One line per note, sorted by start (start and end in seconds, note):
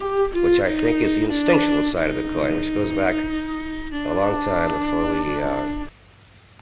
0.00 0.31 G4
0.33 0.63 F4
0.63 1.29 D#4
1.29 1.94 D4
1.96 3.91 D#4
3.91 5.87 D4